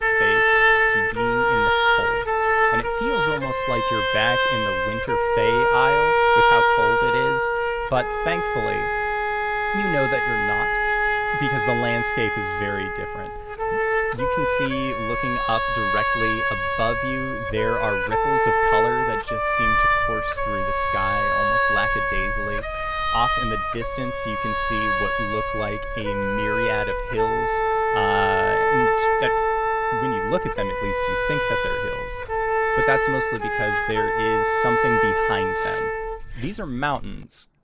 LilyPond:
\new Staff \with { instrumentName = "oboe" } { \time 4/4 \tempo 4 = 53 a'4 ais'4 a'8 ais'8 c''4~ | c''8 ais'2~ ais'8 gis'4~ | gis'1 | a'8 b'8 cis''2~ cis''8 b'8 |
a'4 d''4 cis''2 | dis''4 cis''2 b'4 | a'2. b'4~ | b'8 a'4 gis'8 a'2 | }